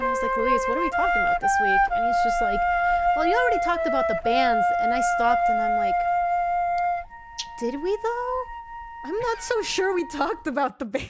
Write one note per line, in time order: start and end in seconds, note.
0.00 0.91 C5
0.91 1.38 F5
1.41 1.88 G5
1.89 3.73 F5
3.73 4.20 E5
4.23 7.03 F5
7.03 10.53 A#5